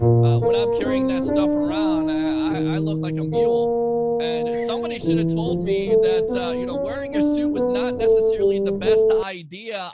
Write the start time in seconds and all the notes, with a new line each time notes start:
0.00 A#2
0.41 A#3
0.84 C4
1.27 D4
1.68 D#4
2.50 D#3
3.32 A#3
5.03 E3
5.46 F3
5.66 G3
5.86 A3
6.28 B3
6.70 C#4
7.13 D4
7.56 B3
7.98 A3
8.37 G3
8.84 A3